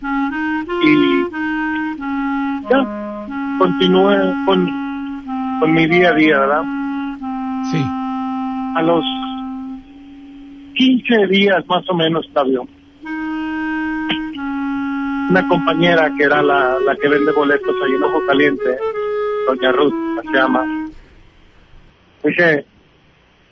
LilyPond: \new Staff \with { instrumentName = "clarinet" } { \time 4/4 \tempo 4 = 92 cis'8 dis'8 f'4 dis'4 cis'4 | gis4 cis'2. | c'4 ais8 gis8 cis'4 c'4~ | c'2. cis'4~ |
cis'1 | dis'2 cis'2~ | cis'4 fis'4 gis'4 fis'4~ | fis'8 gis'16 a'16 gis'4 fis'8 e'8 dis'4 | }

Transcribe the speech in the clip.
Y ya, continué con, con mi día a día, ¿verdad? Sí. A los 15 días más o menos, Flavio, una compañera que era la, que vende boletos ahí en Ojo Caliente, doña Ruth, se llama, dice,